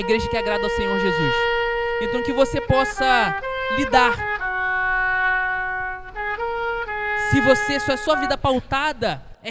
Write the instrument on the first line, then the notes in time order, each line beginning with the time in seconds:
oboe
0.00 A#4
2.68 G#4
2.96 G4
3.41 C5
3.90 A#4
4.17 G#4
4.39 F#4
6.15 G#4
6.37 A#4
6.86 G#4
8.10 F#4